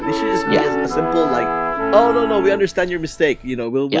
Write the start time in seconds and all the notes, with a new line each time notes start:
0.00 C#3 E4 A4
0.43 D3 D4 F#4
0.66 C#4
0.87 E3 B3 E4 G#4
1.74 A2 C#4 A4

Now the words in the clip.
This should just be Yeah. a, a simple like, oh no no, we understand your mistake. You know, we'll Yeah.